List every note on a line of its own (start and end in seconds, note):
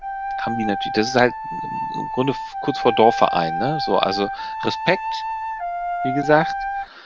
0.00 1.25 G5
1.26 2.50 A5
2.50 4.36 G5
4.36 5.59 A5
5.59 6.22 F5
6.22 6.84 G5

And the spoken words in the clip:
haben die natürlich, das ist halt im Grunde kurz vor Dorfverein, ne? So, also Respekt, wie gesagt,